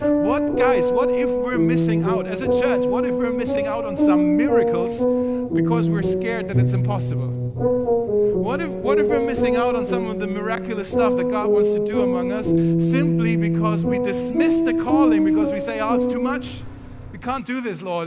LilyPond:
\new Staff \with { instrumentName = "tuba" } { \time 4/4 \tempo 4 = 117 d'4 b2 e4 | fis8. b2 cis'4 d'16~ | d'8. ais4 b4 e4 fis16~ | fis8. b,2 b8 ais8 gis16~ |
gis16 fis4 gis8 ais8 b4 fis8.~ | fis4~ fis16 b4 gis4 b8.~ | b16 e2~ e8. b4 | e'4 dis'4 cis'4 b4 | }